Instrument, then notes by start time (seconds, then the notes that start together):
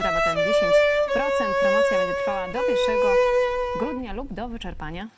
violin
0.00 E5
0.35 D5
1.07 C#5
2.53 B4